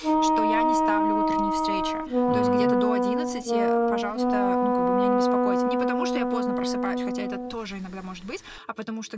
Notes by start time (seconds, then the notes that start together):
0.00 D#4
2.07 B3
3.42 A#3
4.11 B3